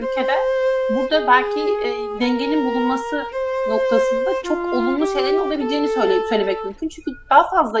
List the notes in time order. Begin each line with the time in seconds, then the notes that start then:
0.00 C5
1.11 G#4
2.21 A#4
3.32 C5
4.43 F4
4.99 G4
5.60 A4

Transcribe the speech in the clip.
ülkede burada belki e, dengenin bulunması noktasında çok olumlu şeylerin olabileceğini söyle, söylemek mümkün. Çünkü daha fazla